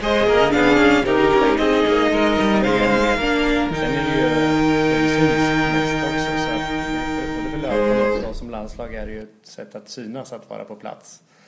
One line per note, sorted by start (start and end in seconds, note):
0.00 0.26 G#3
0.00 0.50 G#4
0.00 0.26 C5
0.00 0.52 D#5
0.26 0.53 A#3
0.26 0.53 A#4
0.50 0.77 B3
0.50 1.03 D4
0.50 1.05 G#4
0.50 1.05 F5
0.77 1.03 C#4
1.05 3.18 D#4
1.05 1.32 D#4
1.05 1.58 G4
1.05 1.57 A#4
1.34 1.58 C#4
1.57 1.84 C4
1.57 2.12 G#4
1.57 2.63 D#5
1.87 2.11 A#3
2.11 2.37 G#3
2.11 2.63 A#4
2.39 2.65 G3
2.63 3.17 G#3
2.63 3.16 C5
2.63 3.69 F5
3.16 3.70 A#3
3.16 3.71 D4
3.16 7.67 A#4
3.70 7.68 D#3
3.70 8.22 D#4
3.70 7.69 G5
7.68 8.22 G#3
7.68 8.22 G#4
7.68 8.22 C5